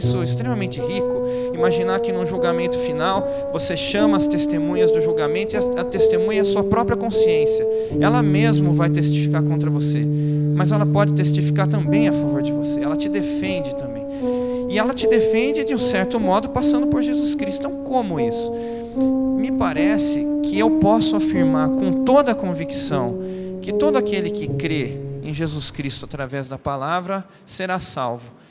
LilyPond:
\new Staff \with { instrumentName = "tuba" } { \time 4/4 \tempo 4 = 76 b,4 b4 ais4 b4 | cis'4 d'4 a4 b8 a8 | g4 a4 d2~ | d2. d'4~ |
d'4 cis'4 b4 a4 | b8 cis'8 d'4 cis'4 ais4 | c'4 d'4 dis'4 c'4 | cis'4 fis4 gis4 cis4 | }